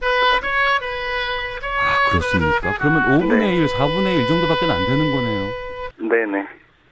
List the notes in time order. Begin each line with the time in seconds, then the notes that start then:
0.01 B4
0.42 C#5
0.81 B4
1.62 C#5
2.21 B4
2.40 A#4
2.62 G#4
2.79 F#4
3.19 B4